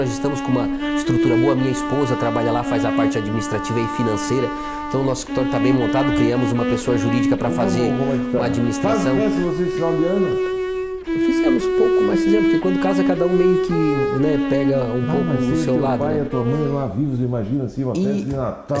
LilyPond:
\new Staff \with { instrumentName = "viola" } { \time 4/4 \tempo 4 = 114 cis'4. d'8 e'4 d'4~ | d'4 cis'4 d'2~ | d'2 cis'4 d'4 | cis'8 b8 cis'4 b2 |
cis'2 fis'2~ | fis'4 e'4 fis'4 e'4 | cis'4 fis'4 gis'4 cis'4 | b2. ais4 | }